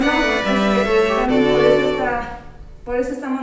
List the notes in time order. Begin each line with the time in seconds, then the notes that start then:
0.00 B3 B4 D5 F#5
0.21 A3
0.44 G3 E5
0.85 A3 A4 C#5
1.07 G4
1.28 D3 F#4 A4 D5